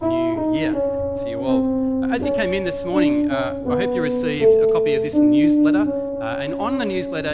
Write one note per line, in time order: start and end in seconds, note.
0.01 0.37 E4
0.37 0.73 D#4
0.73 1.46 C#4
1.46 2.19 C4
2.21 2.92 C#4
2.92 3.28 D4
3.28 3.65 C#4
3.66 4.39 B3
4.39 5.13 A3
5.13 5.84 D4
5.84 7.31 C#4